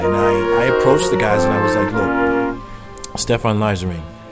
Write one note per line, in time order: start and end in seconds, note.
0.00 0.64 A#3
0.00 0.64 F4
0.00 1.28 A#4
0.00 0.31 D#5
0.31 0.63 C#5
0.64 0.98 D#3
0.64 1.28 F#4
0.64 0.97 C5
0.98 1.11 F3
0.98 1.27 A#4
1.11 1.27 F#3
1.27 1.92 F3
1.27 1.59 C4
1.27 1.91 A4
1.27 1.91 C5
1.59 1.91 D#4
1.91 2.57 A#2
1.91 2.57 C#4
1.91 2.55 F4
1.91 2.56 A#4